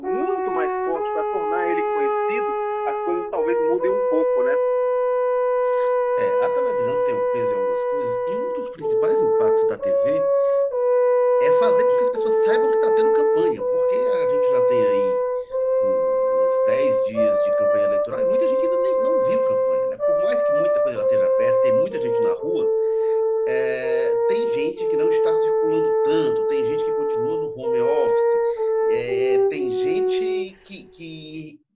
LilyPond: \new Staff \with { instrumentName = "horn" } { \time 4/4 \tempo 4 = 63 fis'4 gis'2~ gis'8 ais'8 | b'1~ | b'4~ b'16 a'4 cis''4 b'8.~ | b'8. a'4. b'4.~ b'16~ |
b'16 c''4.~ c''16 d''4 c''4~ | c''4 d''4 c''4 ais'8 a'8~ | a'4 ais'4 a'2~ | a'4 ais'4 a'8 g'8 fis'4 | }